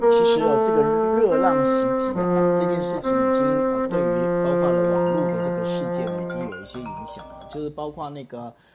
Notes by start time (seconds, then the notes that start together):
0.00 A#3
0.38 A3
1.30 C4
2.14 F3
3.02 C4
3.90 F3